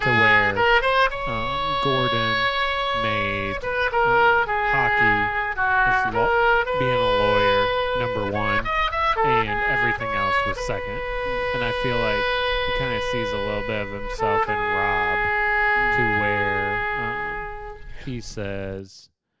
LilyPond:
\new Staff \with { instrumentName = "oboe" } { \time 4/4 \tempo 4 = 108 gis'4 ais'8 c''8 cis''2~ | cis''2~ cis''8 b'8 ais'4 | gis'2 fis'4 ais'4 | b'2. cis''8 dis''8 |
e''8 a'8 gis'4 cis''4 b'4~ | b'1~ | b'4. a'8 gis'2~ | gis'1 | }